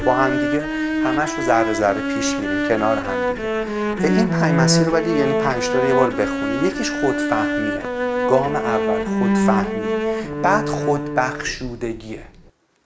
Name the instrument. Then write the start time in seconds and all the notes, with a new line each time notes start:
cello
0.00 D4
0.60 D#4
1.21 E4
1.84 C#4
2.42 D4
2.74 C#4
3.05 B3
3.37 A3
3.66 G#3
3.98 F#3
4.27 E3
4.90 A3
5.52 B3
6.11 C#4
6.73 D4
7.81 B3
8.46 A3
9.05 G3
9.64 A3
10.24 D3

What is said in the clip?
با هم دیگه همش رو ذره ذره پیش میریم کنار هم دیگه. این پنج مسیر رو ولی یعنی پنج تا یه بار بخونیم. یکیش خودفهمیه. گام اول خودفهمی. بعد خودبخشودگیه.